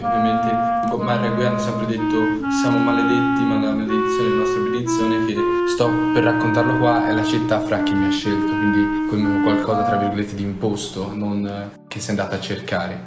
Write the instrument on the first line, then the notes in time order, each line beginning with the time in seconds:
clarinet
0.00 A#3
0.96 G#3
1.94 D#4
2.38 C#4
3.86 F#4
4.82 E4
5.32 F4
5.79 D#4
7.73 D4
8.20 D#4
9.16 D4
9.67 A#3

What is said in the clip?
ovviamente Maria Guia hanno sempre detto siamo maledetti, ma la maledizione è la nostra benedizione, che sto per raccontarlo qua, è la città fra chi mi ha scelto, quindi come qualcosa tra virgolette di imposto, non che sei andata a cercare.